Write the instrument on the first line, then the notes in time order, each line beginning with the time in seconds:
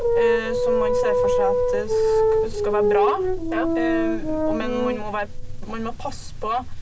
horn
0.00 A#4
0.42 B4
1.86 A4
2.53 G#4
3.15 F#4
3.36 E4
4.20 D#4
4.60 B3